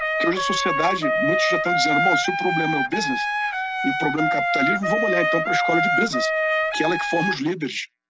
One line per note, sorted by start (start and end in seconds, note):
0.00 0.32 D#5
0.35 0.99 C#5
1.01 1.65 D#5
1.65 2.24 F5
2.24 2.88 G5
2.91 3.52 G#5
3.52 4.16 F#5
4.17 4.80 F5
4.82 5.44 D#5
5.44 6.08 F5
6.12 6.71 D#5
6.71 7.35 G#5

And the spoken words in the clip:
Porque hoje a sociedade, muitos já estão dizendo, bom, se o problema é o business e o problema é o capitalismo, vamos olhar então para a escola de business, que ela é que forma os líderes,